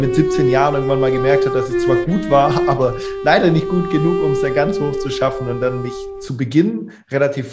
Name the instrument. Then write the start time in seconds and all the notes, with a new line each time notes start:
viola
0.00 F#4
0.66 G4
1.70 F4
2.09 D#4
2.43 F4
2.81 G4